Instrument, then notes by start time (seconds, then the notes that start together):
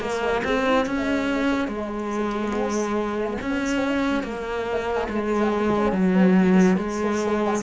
cello
0.00 A#3
0.44 C4
0.86 C#4
1.68 G#3
3.41 C#4
4.23 A#3
5.09 G#3
5.92 F#3
6.77 G#3